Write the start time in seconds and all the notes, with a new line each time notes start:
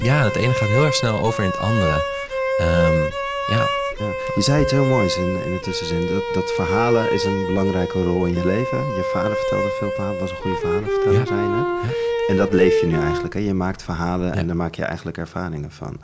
0.00 C5
1.24 C#5
2.29 C5
3.11 C#5
3.96 C5
5.62 A#4
8.34 C5
10.41 A#4
10.61 G#4
10.85 G4
11.26 F4
11.87 A#4
12.50 A4
12.91 F4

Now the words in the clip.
Ja, het ene gaat heel erg snel over in het andere. Um, ja. Ja. Je zei iets heel moois in, in de tussenzin. Dat, dat verhalen is een belangrijke rol in je leven. Je vader vertelde veel verhalen, was een goede verhalenverteller, ja. zei je net. Ja. En dat leef je nu eigenlijk. Hè? Je maakt verhalen ja. en daar maak je eigenlijk ervaringen van.